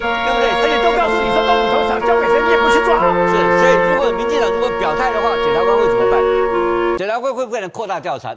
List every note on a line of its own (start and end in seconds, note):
0.00 1.00 A#3
0.00 0.99 A#4
0.00 0.99 C#5
0.00 2.00 F5
0.99 2.00 A3
0.99 5.97 F4
0.99 1.99 C5
2.00 2.99 A#3
2.00 3.00 A#4
2.00 3.00 C#5
2.99 3.99 F3
2.99 4.01 A4
2.99 4.00 C5
4.00 6.97 A#3
4.00 6.97 A#4
4.00 6.97 C#5
5.97 6.47 F#4
6.50 6.97 F4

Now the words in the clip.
对不对？而且都告诉你说豆腐头要，交给谁你也不去抓。是，所以如果民进党如果表态的话，检察官会怎么办？啊检察官会不会能扩大调查？